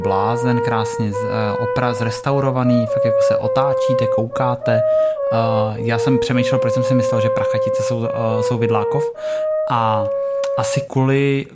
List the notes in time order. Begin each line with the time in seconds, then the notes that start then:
0.00 A#4
1.11 B4
2.27 C#5
2.61 D#5
2.87 C#5
3.40 C5
4.29 C#5
4.61 D#5
5.16 C#5
5.42 C5
5.74 A#4
6.30 C5
8.01 C#5
8.28 B4
8.56 A#4
9.14 D#5
9.73 C#5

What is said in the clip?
blázen, krásně z, eh, opra, zrestaurovaný, fakt jako se otáčíte, koukáte. Uh, já jsem přemýšlel, proč jsem si myslel, že Prachatice jsou, uh, jsou Vidlákov a asi kvůli,